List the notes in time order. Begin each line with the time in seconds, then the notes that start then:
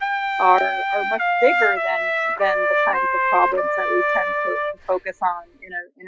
0.00 G5
1.19 F5
1.76 E5
2.39 D5
2.93 C5
3.56 D5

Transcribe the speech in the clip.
are are much bigger than than the kinds of problems that we tend to, to focus on in a in